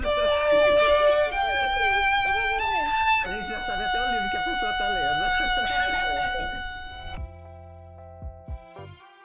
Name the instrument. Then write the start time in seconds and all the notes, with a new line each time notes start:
violin
0.03 D5
1.31 G5
2.59 A5
3.25 F#5